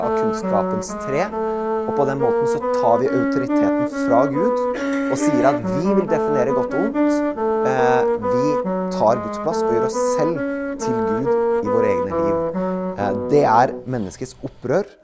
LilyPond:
\new Staff \with { instrumentName = "bassoon" } { \time 4/4 \tempo 4 = 139 a4 fis4 gis4 a4~ | a4 ais4 b4 cis'4 | d'4 cis'4 b4 cis'4 | d'4 fis8 g8 a4 b8 cis'8 |
d'4 a4 ais4 b4 | fis4 gis4 a4 b4 | cis'4 a4 ais4 b4 | e4 fis4 b,2 | }